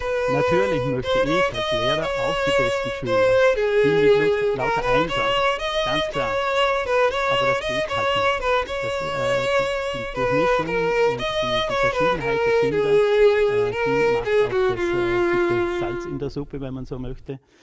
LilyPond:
\new Staff \with { instrumentName = "violin" } { \time 4/4 \tempo 4 = 118 b'2 c''8 cis''8 dis''4 | cis''2 c''4 gis'4~ | gis'4 ais'8 b'8 cis''4 dis''4 | cis''4. b'8 cis''4 dis''8 cis''8~ |
cis''8 b'8 cis''2. | b'4 ais'4 dis''4 cis''8 b'8 | ais'4 gis'2 ais'4 | gis'8 fis'8 f'2. | }